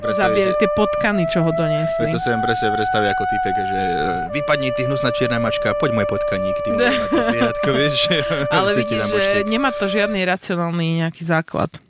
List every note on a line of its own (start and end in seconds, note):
0.00 1.07 D5
1.10 2.15 E5
2.15 4.27 F#5
4.27 10.16 D5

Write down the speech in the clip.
zabíjali že- tie potkany, čo ho doniesli. To si viem presne predstaviť ako typek, že e, vypadni ty hnusná čierna mačka, poď môj potkaník, ty môj zvieratko, vieš. Ale vidíš, že nemá to žiadny racionálny nejaký základ.